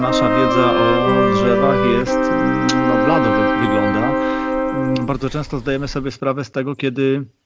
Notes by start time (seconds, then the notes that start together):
0.00 C4 D#4 C5 D#5
0.49 F4 D5
1.01 G3 G4
1.53 B4
2.04 C4 D#4 G4 C5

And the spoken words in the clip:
nasza wiedza o drzewach jest, mm, no blado wy wygląda. Mm, bardzo często zdajemy sobie sprawę z tego, kiedy